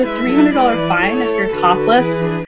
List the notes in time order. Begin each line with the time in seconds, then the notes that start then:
0.00 G#3 E4 B4 E5
0.25 F#3 A4
0.50 G#3 B4 D5
0.74 E3
0.99 A3 A4 C#5
1.50 D3 F#4 B4
1.96 E3 E4 G#4
2.20 D4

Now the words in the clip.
a $300 fine if you're topless